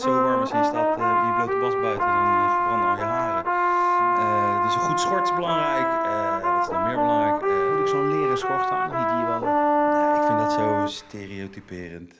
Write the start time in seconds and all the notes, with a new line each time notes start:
0.00 C4
0.51 D4
0.73 D#4
0.99 F4
1.47 G4
1.99 F4
2.99 E4
3.45 F4
5.47 E4
6.43 F4
6.71 E4
6.94 D4
7.42 G4
8.41 F#4
8.92 E4
9.44 D4